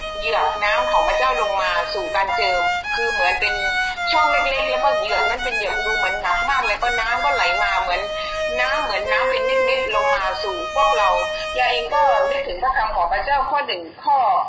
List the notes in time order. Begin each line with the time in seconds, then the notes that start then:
0.00 D#5
2.27 F5
2.83 G#5
3.40 F#5
3.96 F5
4.54 D#5
5.08 F5
5.38 F#5
5.51 G#5
5.65 F#5
6.24 F5
6.49 F#5
6.62 G#5
6.81 F#5
7.05 F5
7.91 D#5
9.05 C5
9.91 C#5
10.19 D#5
11.90 C#5